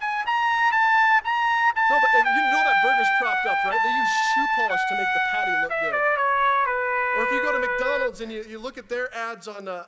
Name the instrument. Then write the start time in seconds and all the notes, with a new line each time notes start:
trumpet
0.00 G#5
0.26 A#5
0.72 A5
1.24 A#5
1.75 A5
2.24 G5
3.23 F#5
3.46 G5
3.71 A5
4.69 F#5
5.69 E5
5.92 D5
6.16 C#5
6.66 B4